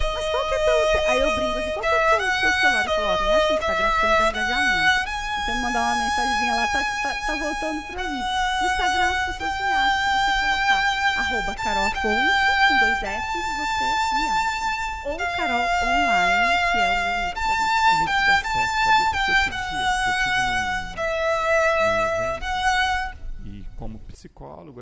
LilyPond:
\new Staff \with { instrumentName = "violin" } { \time 4/4 \tempo 4 = 83 dis''2~ dis''8 e''8 fis''4 | dis''4 e''4 fis''4 gis''4~ | gis''2. fis''4~ | fis''4 g''2. |
a''8 g''4. a''2~ | a''4 f''2. | a''4 g''8 a''4 g''8 fis''4~ | fis''4 e''2 fis''4 | }